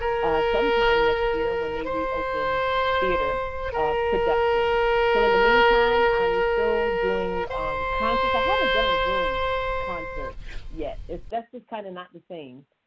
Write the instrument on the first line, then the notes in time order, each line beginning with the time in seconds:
oboe
0.00 A#4
1.85 C5
3.72 A#4
7.49 C5